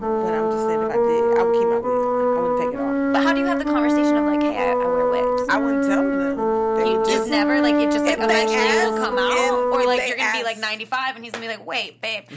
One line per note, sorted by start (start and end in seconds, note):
0.00 0.91 A3
0.91 1.81 A#3
1.81 2.72 B3
2.72 3.63 C#4
3.63 4.54 D4
4.55 5.46 B3
5.46 6.36 C#4
6.36 7.26 A3
7.28 8.16 D4
8.16 9.07 A3
9.08 9.99 B3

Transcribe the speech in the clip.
but I'm just saying if I did, I would keep my wig on. I wouldn't take it off. but how do you have the conversation of like, hey, I, I wear wigs? I wouldn't tell them. They you would just, just, never like it just like If they eventually will come out or like you're gonna be like 95 and he's gonna be like wait babe